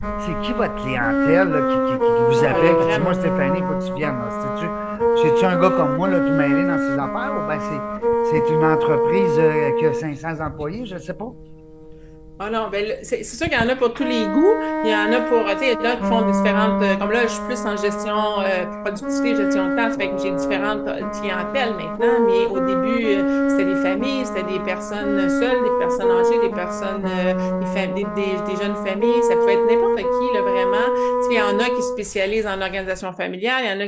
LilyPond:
\new Staff \with { instrumentName = "bassoon" } { \time 4/4 \tempo 4 = 60 gis4 cis'8 c'8 ais8 e8 fis4 | gis4 ais8 c'8 cis'4 gis4 | ais2 dis2~ | dis2 dis'2 |
g4 gis2 cis'4 | cis4 gis4 ais8 c'8 cis'4 | gis4 cis'8 b8 ais8 gis8 fis4 | gis4 ais4 b2 | }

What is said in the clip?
C'est qui votre clientèle là, qui, qui, qui vous oh, il y a appelle, qui dit, moi. Stéphanie, il faut que tu viennes. c'est-tu un gars comme moi, là, tout mêlé dans ses affaires, ou bien c'est, c'est une entreprise euh, qui a 500 employés, je ne sais pas? Ah non, ben, c'est sûr qu'il y en a pour tous les goûts. Il y en a pour, tu sais, il y en a qui font différentes, euh, comme là, je suis plus en gestion, euh, productivité, gestion de temps, ça fait que j'ai différentes euh, clientèles maintenant, mais au début, euh, c'était des familles, c'était des personnes seules, des personnes âgées, des personnes, euh, des, des, des- des jeunes familles, ça peut être n'importe qui, là, vraiment. Tu sais, il y en a qui spécialisent en organisation familiale, il y en a